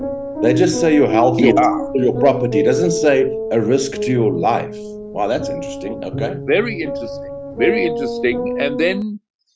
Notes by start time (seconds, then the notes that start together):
0.00 C#4
0.35 D#4
0.72 B3
1.07 E4
1.44 D#4
1.76 C#4
2.15 B3
2.49 A3
3.93 G#3
5.39 C#4
6.13 C#3
6.83 C#4
7.57 A#3
8.31 B3